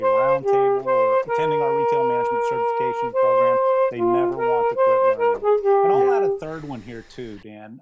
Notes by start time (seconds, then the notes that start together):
0.00 C5
0.40 G4
0.84 C5
1.27 A#4
3.12 C5
3.94 F4
4.36 A#4
4.75 C5
5.16 A#4
5.40 G#4
5.60 G4